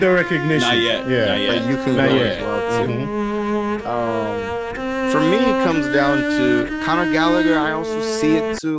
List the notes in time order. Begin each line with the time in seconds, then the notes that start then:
0.00 F4
0.94 C4
2.39 A#3
2.86 G#3
3.79 A#3
4.76 C4
5.71 D4
6.68 D#4
7.62 A3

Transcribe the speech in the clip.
the recognition. Not yet. Yeah, Not yet. But you can Not go yet. as well too. Mhm. Um, for me, it comes down to Conor Gallagher. I also see it too.